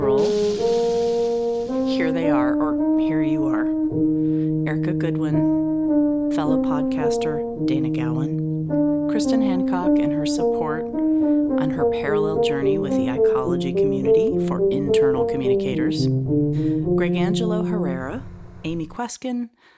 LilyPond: \new Staff \with { instrumentName = "tuba" } { \time 4/4 \tempo 4 = 107 gis4 ais2 c'4 | d'4 dis'2 dis4~ | dis4. dis'4 d'4 c'8~ | c'8 ais4 dis2 d'8~ |
d'8 c'4 d'4 ais4 dis'8 | d'8 c'8 ais8 gis8 ais8 g8 c'8 a8 | f8 g8 a8 f8 g8 a8 ais8 g8 | dis8 c8 d8 dis8 f2 | }